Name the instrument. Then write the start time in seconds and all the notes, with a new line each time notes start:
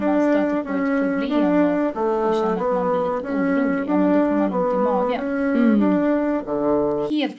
bassoon
0.00 D4
0.64 C#4
1.28 D4
1.94 A3
2.57 B3
3.22 C#4
3.86 D4
4.50 B3
5.15 C#4
5.78 D4
6.45 D3